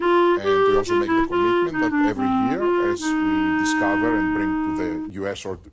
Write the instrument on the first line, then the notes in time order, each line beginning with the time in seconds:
clarinet
0.00 F4
0.42 G4
0.86 F4
1.05 E4
1.28 F4
1.70 D#4
1.90 D4
2.14 C4
2.57 F4
2.98 D#4